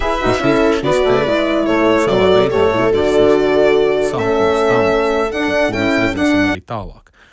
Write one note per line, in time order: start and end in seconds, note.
0.00 0.22 E4
0.00 0.20 G#4
0.00 0.41 B4
0.00 0.82 E5
0.21 0.38 D#4
0.21 0.40 F#4
0.38 0.80 C#4
0.38 0.81 E4
0.38 0.84 A4
0.82 1.04 B3
0.82 1.24 F#4
0.82 1.65 B4
0.82 1.66 D5
1.04 1.25 A3
1.24 1.67 G#3
1.24 2.07 E4
1.65 2.08 A3
1.65 6.54 A4
1.65 2.07 C#5
2.07 2.50 F#3
2.07 2.49 F#4
2.07 2.49 D5
2.49 2.91 A3
2.49 2.70 G4
2.49 2.92 C#5
2.73 2.91 E4
2.91 4.16 D3
2.91 4.14 F#4
2.91 4.17 D5
4.14 5.31 A3
4.14 5.28 C#4
4.14 5.31 E5
5.31 5.72 D4
5.31 5.72 F#5
5.72 6.14 C#4
5.72 6.13 E4
5.72 6.14 G5
6.14 6.55 D4
6.14 6.55 F#5